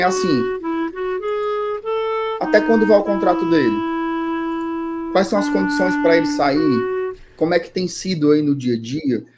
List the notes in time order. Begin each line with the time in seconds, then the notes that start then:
0.00 F#4
0.59 E4
0.92 F#4
1.19 G#4
1.82 A4
2.40 D#4
3.02 E4
5.31 D4
6.52 F#4